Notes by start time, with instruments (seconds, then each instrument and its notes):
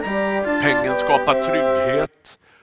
0.00 bassoon G3, cello G4, horn D5, clarinet A#5
0.44 bassoon D4, cello F4, clarinet A5
0.85 bassoon B3, cello G4, clarinet G5
1.25 bassoon C4, horn C5, clarinet E5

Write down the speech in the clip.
Pengen skapar trygghet,